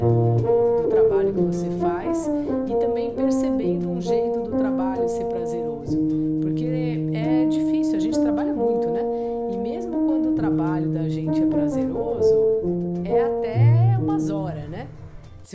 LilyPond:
\new Staff \with { instrumentName = "tuba" } { \time 4/4 \tempo 4 = 133 ais,4 ais4 a8 g8 f4 | f'8 e'8 d'8 c'8 ais4 c'4 | f4 ais4 c'4 ais4~ | ais4 dis2. |
dis'2 d'4 ais4~ | ais2 dis'4 dis4~ | dis4 dis'8 d'8 c'8 ais8 a4 | f4 ais4 ais,4 dis4 | }